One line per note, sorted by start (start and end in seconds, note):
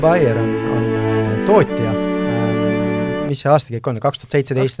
0.00 0.83 A2
0.00 1.23 C#4
0.00 1.67 E4
0.00 1.68 A4
0.83 1.24 A3
1.25 1.67 G3
1.25 1.65 B3
1.65 3.29 F#3
1.65 3.29 A3
1.65 3.29 D4
1.65 3.29 D5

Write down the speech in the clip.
Bayer on, on äh, tootja ähm,, mis see aastakäik on, kaks tuhat seitseteist?